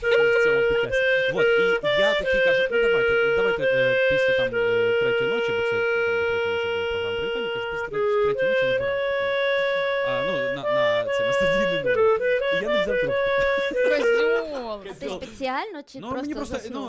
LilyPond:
\new Staff \with { instrumentName = "clarinet" } { \time 4/4 \tempo 4 = 133 ais'2 c''4 ais'4 | d''4 c''4 ais'2 | c''2 ais'2~ | ais'1~ |
ais'4. gis'4 c''4 cis''8~ | cis''2.~ cis''8 d''8~ | d''8 cis''4.~ cis''16 b'16 a'8 b'8 cis''8 | d''8 b'8 cis''4. b'8 ais'4 | }